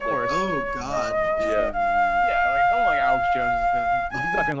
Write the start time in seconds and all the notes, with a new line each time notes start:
0.00 C#5
0.89 D#5
1.72 F5
4.10 G#5